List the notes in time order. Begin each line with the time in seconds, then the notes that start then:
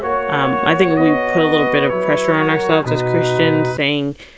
0.00 A#3 F#4 C#5
0.96 B3 D#5
1.42 B4
1.88 F#3 E4 C#5
2.37 F#4 A#4
2.82 B2 D#4 F#4 B4